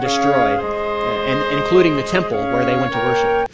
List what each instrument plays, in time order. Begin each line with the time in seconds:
0.00 bassoon C#4, clarinet G#4, oboe C#5, flute F5
0.57 bassoon G#3, oboe C5, flute D#5
2.31 bassoon C#4, oboe C#5, flute F5
2.89 bassoon A#3, clarinet A#4, flute G5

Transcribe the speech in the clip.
destroyed, uh, and, including the temple where they went to worship.